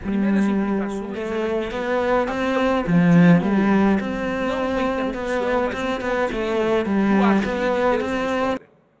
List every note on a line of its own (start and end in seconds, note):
0.04 1.14 G3
1.14 1.71 A3
1.71 2.28 B3
2.28 2.85 C4
2.86 3.41 F3
3.41 3.98 G3
3.99 5.14 C4
5.14 5.71 B3
5.72 6.01 C4
6.01 6.29 B3
6.31 6.85 A3
6.85 7.42 G3
7.44 8.00 B3
8.00 8.57 C4